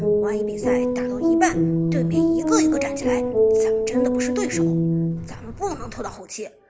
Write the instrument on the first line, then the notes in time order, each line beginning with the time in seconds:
tuba
0.00 G#3
0.63 B3
1.20 E4
1.53 E3
2.13 E4
2.41 D#4
2.71 C#4
3.03 B3
3.32 A3
3.92 B3
4.53 E3